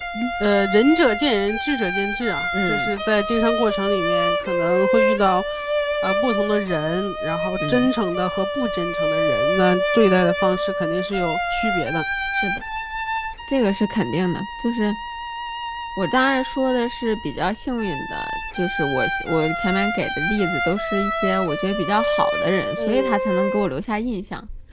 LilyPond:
\new Staff \with { instrumentName = "violin" } { \time 4/4 \tempo 4 = 81 f''2 g''4 f''4 | dis''4 d''4 c''4 d''4~ | d''4 dis''2 d''4~ | d''2. f''4 |
g''4 a''4 ais''2~ | ais''1 | a''4 g''4 f''4 g''8 f''8 | e''4 d''2 c''4 | }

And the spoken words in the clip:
呃，仁者见仁，智者见智啊，就嗯是在经商过程里面可能会遇到呃不同的人，然后真嗯，诚的和不真诚的人，那对待的方式肯定是有区别的。是的。这个是肯定的，就是我当然说的是比较幸运的，就是我我前面给的例子都是一些我觉得比较好的人，所以他嗯，才能给我留下印象。